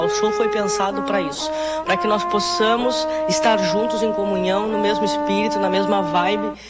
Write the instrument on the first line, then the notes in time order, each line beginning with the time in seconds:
trombone
0.00 G#4
0.89 C#4
1.40 D#4
1.85 F4
2.80 D#4
4.68 D4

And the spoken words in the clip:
O show foi pensado para isso, para que nós possamos estar juntos em comunhão, no mesmo espírito, na mesma vibe,